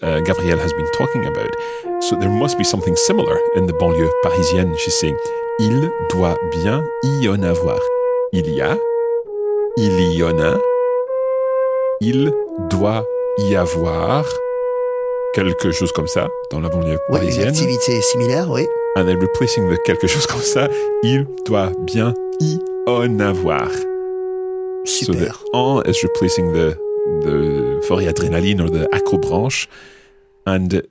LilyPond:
\new Staff \with { instrumentName = "horn" } { \time 4/4 \tempo 4 = 65 ais'2 f'4 ais'4 | b'4 ais'2. | b'4 ais'4 gis'8 ais'8 b'4 | c''4 gis'8 e'8 b'2~ |
b'2 cis''4 b'4 | ais'2 gis'4 fis'4~ | fis'2.~ fis'8 gis'8 | ais'4 gis'2 g'4 | }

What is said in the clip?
uh, Gabrielle has been talking about. So there must be something similar in the banlieue parisienne. She's saying, il doit bien y en avoir. Il y a, il y en a, il doit y avoir quelque chose comme ça dans la banlieue une parisienne. activité similaire, oui. and then replacing the quelque chose comme ça, il doit bien y en avoir. So the Super. en is replacing the the adrénaline or the acrobranche, and